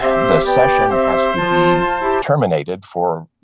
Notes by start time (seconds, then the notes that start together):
0.00 C4 G4 C5 E5
0.44 B3 D5 G5
0.89 C4 C5 E5
1.36 F3 F4 A5
1.79 F4
2.00 E4 G4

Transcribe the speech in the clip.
the session has to be terminated for